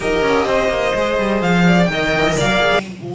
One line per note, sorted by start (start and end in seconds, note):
0.00 0.22 D#4
0.00 0.92 G4
0.00 0.45 A#4
0.00 1.41 D#5
0.22 0.45 C#4
0.45 0.68 C4
0.45 1.64 C5
0.68 0.92 A#3
0.94 1.18 G#3
0.94 1.91 G#4
1.18 1.42 G3
1.41 1.88 F3
1.41 1.85 F5
1.66 1.90 D5
1.85 2.35 D#3
1.85 2.32 G5
1.91 2.59 A#4
1.91 2.37 D#5
2.37 2.79 A#3
2.37 2.79 D5
2.37 2.79 F5
2.59 2.79 G#4